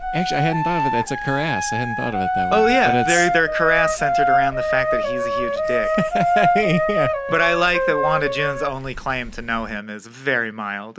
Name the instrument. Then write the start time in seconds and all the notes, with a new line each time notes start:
flute
0.00 F#5
0.50 A5
1.06 G#5
2.11 F#5
3.14 F5
3.43 D#5
3.98 F5
4.52 D#5
5.04 C#5
5.56 D#5
6.10 F5
6.61 D#5
7.13 C#5
7.72 C5
8.22 C#5